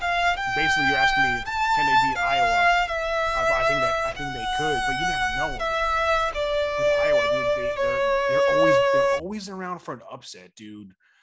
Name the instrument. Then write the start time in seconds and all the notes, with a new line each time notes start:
violin
0.00 F5
0.36 G5
1.45 A5
2.15 F5
2.87 E5
4.15 F#5
5.59 E5
6.34 D5
7.76 C#5